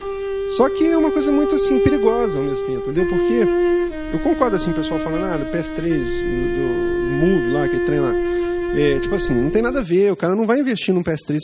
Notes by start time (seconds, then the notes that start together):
0.00 G4
2.96 F4
3.90 D#4
5.88 F4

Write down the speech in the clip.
Só que é uma coisa muito assim perigosa ao mesmo tempo, entendeu? Porque eu concordo assim, o pessoal falando, ah, do PS3, do, do Move lá, que trem lá. É, tipo assim, não tem nada a ver, o cara não vai investir num PS3